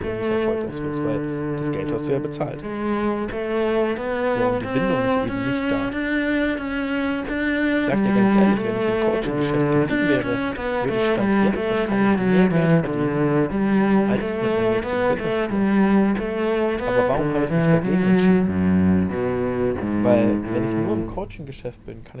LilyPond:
\new Staff \with { instrumentName = "cello" } { \time 4/4 \tempo 4 = 91 a4 d2. | gis4 a4 b4 c'4 | cis'4 d'4 cis'4 d'4 | g4 a4 d4 d'8 cis'8 |
b8 a8 g8 a8 g8 fis8 e8 d8~ | d8 g4 a4 b8 a8 g8~ | g8 a4 b8 d8 e8 fis4 | fis,4 b,4 gis,4 a,4 | }